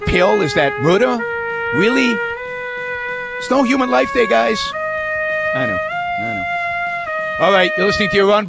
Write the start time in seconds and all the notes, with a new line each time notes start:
0.00 G#4
1.18 A#4
2.35 B4
3.55 C#5
4.72 D#5
5.88 F5
7.06 D#5